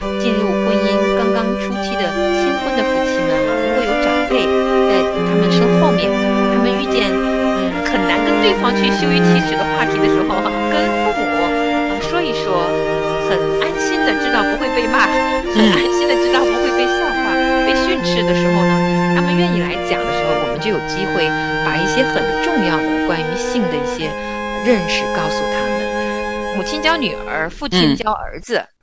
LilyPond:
<<
  \new Staff \with { instrumentName = "violin" } { \time 4/4 \tempo 4 = 70 d''2 g''2 | f''4 dis''4 d''2 | dis''4 f''4 g''2 | f''2 dis''2 |
g''4 a''4 ais''4~ ais''16 g''8.~ | g''4 a''2 f''4 | g''1 | gis''1 | }
  \new Staff \with { instrumentName = "violin" } { \time 4/4 b'2 d''4 c''4~ | c''8 d''8 g'4 gis'4 g'4~ | g'4 ais'4. gis'8 ais'8 g'8 | c''4 ais'2.~ |
ais'4 c''4 d''2 | c''2. d''4 | ais'1 | c''1 | }
  \new Staff \with { instrumentName = "viola" } { \time 4/4 g'2~ g'8 f'8 dis'4~ | dis'8 d'8 c'2 b4 | c'4 d'4 dis'2~ | dis'4 d'4 g'2~ |
g'4 dis'4 f'2 | e'4 f'2. | dis'1~ | dis'1 | }
  \new Staff \with { instrumentName = "cello" } { \time 4/4 g2. c'4 | a8 b8 c'4 f4 g4 | c'4 ais8 gis8 g8 f8 dis4 | gis4 ais4 dis2 |
dis'8 d'8 c'4 ais2 | c'4 f2 ais4 | dis2 dis'4 b4 | gis1 | }
>>